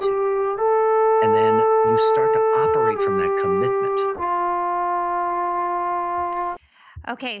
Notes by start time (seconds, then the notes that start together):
0.00 G4
0.57 A4
2.95 G4
4.17 F4